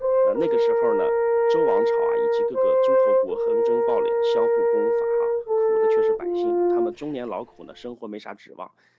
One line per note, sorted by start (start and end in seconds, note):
0.00 0.35 C5
0.35 2.54 A#4
2.54 3.27 C5
3.28 5.46 A#4
5.46 6.20 A4
6.21 6.94 F4